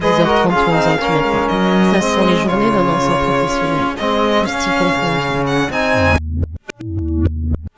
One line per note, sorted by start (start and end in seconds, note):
0.01 0.51 G#3
0.01 0.23 G#4
0.01 0.25 B4
0.01 0.49 D#5
0.23 0.48 F#4
0.23 0.50 A#4
0.49 0.73 C#4
0.49 0.71 F4
0.49 1.00 G#4
0.49 1.48 F5
0.71 0.98 C4
0.71 0.96 D#4
0.99 1.23 A#3
0.99 1.99 C#4
0.99 1.98 A#4
1.23 1.48 G#3
1.48 1.99 F#3
1.48 2.47 D#5
1.98 2.49 G#3
1.98 2.47 C4
1.98 6.18 G#4
2.47 3.47 C#3
2.47 3.96 F4
2.47 3.96 C#5
3.47 3.97 C#4
3.96 4.44 G#3
3.96 4.49 C4
3.96 4.45 D#5
4.44 4.93 C#4
4.44 5.71 C#4
4.44 5.44 F5
4.95 5.69 C#3
5.46 5.71 F#5
5.70 6.18 C4
5.70 6.18 D#4
5.70 6.18 G#5